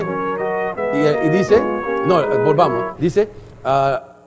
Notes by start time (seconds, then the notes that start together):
0.00 F#3 C#4 A#4 C#5
0.37 F#4 D#5
0.74 G#3 B3 G#4 E5
1.10 A#3 F#4 D#5
1.45 G#3 B3 F4 C#5
1.84 A#3 C#4 G4
2.19 G#3 D#4 G#4 B4
2.57 F#3 E4 A#4 C#5